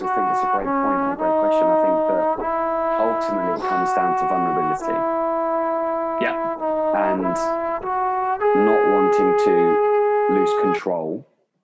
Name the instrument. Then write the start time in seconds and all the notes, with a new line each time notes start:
trombone
0.00 F#4
0.63 C#4
1.17 D#4
2.40 E4
3.61 F#4
4.79 E4
6.58 D#4
7.21 E4
7.82 F#4
8.39 G#4